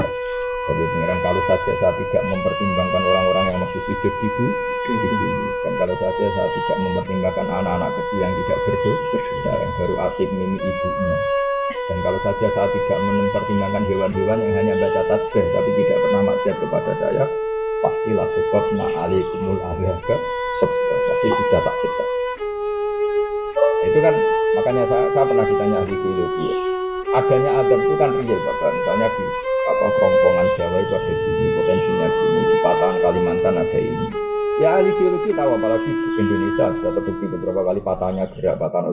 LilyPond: \new Staff \with { instrumentName = "violin" } { \time 4/4 \tempo 4 = 51 b'2 cis''4 b'4~ | b'4 ais'4 b'2~ | b'4 cis''4 b'2 | a'4 b'4 a'2~ |
a'4 b'2 gis'4 | a'4 g'4 fis'4 g'4 | b'4 c''4 a'2~ | a'4 gis'4 e'2 | }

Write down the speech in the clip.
Tapi pengiran kalau saja saya tidak mempertimbangkan orang-orang yang masih sujud di bumi. dan kalau saja saya tidak mempertimbangkan anak-anak kecil yang tidak berdosa yang baru asik mimi ibunya. Dan kalau saja saya tidak mempertimbangkan hewan-hewan yang hanya baca tasbih tapi tidak pernah maksiat kepada saya pastilah sebab na alikumul azab sabba. pasti sudah tak siksa. Itu kan makanya saya, saya pernah ditanya ahli geologi ya. adanya adab itu kan real bapak. Misalnya di apa kerongkongan Jawa itu ada gini potensinya gini di patahan Kalimantan ada ini. Ya ahli geologi tahu apalagi Indonesia sudah terbukti beberapa kali patahnya gerak patahan